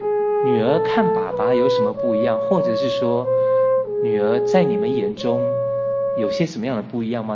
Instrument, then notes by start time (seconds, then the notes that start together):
horn
0.00 G#4
0.64 A4
1.29 B4
1.94 C#5
3.23 C5
3.84 G#4
5.17 C#5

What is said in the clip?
女儿看爸爸有什么不一样，或者是说，女儿在你们眼中有些什么样的不一样吗？